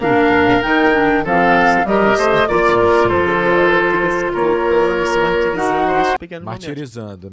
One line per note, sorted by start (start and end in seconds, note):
0.00 0.60 A#3
0.00 0.62 D4
0.00 1.23 A#4
0.00 0.62 F5
0.62 1.24 D#3
0.62 0.93 D#4
0.62 1.24 G5
0.93 1.24 D4
1.23 1.84 F3
1.23 1.86 C4
1.23 1.85 A4
1.23 1.87 F5
1.84 2.15 G3
1.84 2.47 G4
1.84 2.18 A#4
1.84 2.47 D#5
2.17 2.48 A3
2.17 2.48 C5
2.47 3.09 A#3
2.47 5.55 F4
2.47 3.08 D5
2.47 2.78 D5
2.78 3.08 A#4
3.08 4.33 F3
3.08 4.32 A4
3.08 4.32 C5
4.33 5.54 A#3
4.33 5.87 A#4
4.33 5.56 C#5
5.54 6.16 D#4
5.54 6.16 F#4
5.54 6.16 F#5
5.87 6.16 C5